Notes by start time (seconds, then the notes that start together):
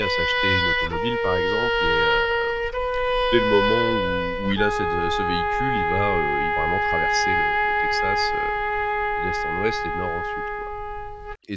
0.00 B4
0.90 A#4
2.72 B4
4.56 G#4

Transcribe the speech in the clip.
à s'acheter une automobile, par exemple, et dès le moment où, il a ce véhicule, il va, il va vraiment traverser le, le Texas d'est en ouest et de nord en sud, quoi et